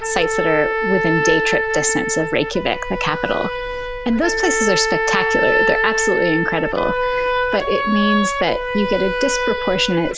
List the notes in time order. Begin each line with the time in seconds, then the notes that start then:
0.00 A4
2.54 B4
4.21 A4
6.76 B4
7.59 C#5
8.45 B4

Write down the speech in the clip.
sites that are within day trip distance of Reykjavik, the capital. And those places are spectacular. They're absolutely incredible. But it means that you get a disproportionate